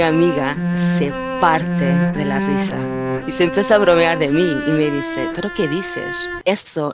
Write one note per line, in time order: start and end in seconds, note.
0.00 0.53 C4
0.55 1.08 F3
1.09 1.60 C4
1.60 2.14 F3
2.14 2.68 G3
2.69 3.20 C3
3.20 4.27 C4
4.30 4.81 D4
4.81 5.35 E4
5.36 6.41 F4